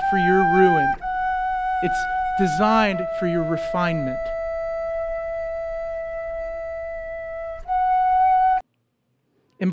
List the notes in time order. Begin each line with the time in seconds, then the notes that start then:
0.00 G5
1.00 F#5
2.85 E5
7.64 F#5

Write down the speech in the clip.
for your ruin. It's designed for your refinement. In